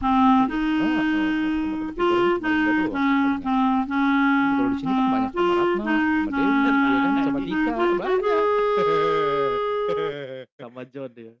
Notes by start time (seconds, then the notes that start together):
0.01 C4
0.48 D#4
1.96 F4
2.40 D#4
2.90 C#4
3.42 C4
3.86 C#4
4.81 C4
5.33 F4
5.82 D#4
6.28 C#4
7.47 D#4
7.76 F4
8.02 F#4
8.20 G#4